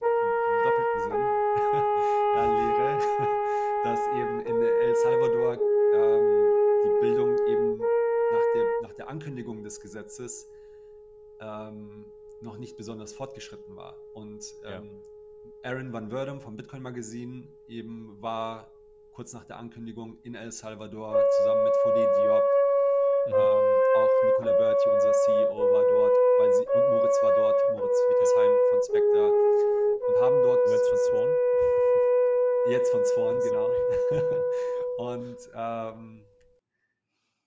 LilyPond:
\new Staff \with { instrumentName = "horn" } { \time 4/4 \tempo 4 = 54 ais'4 gis'2. | ais'4 gis'2 ais'4 | gis'1~ | gis'1~ |
gis'2. cis''4~ | cis''4 c''4 cis''4 b'4 | cis''4 b'4 gis'4 b'4~ | b'1 | }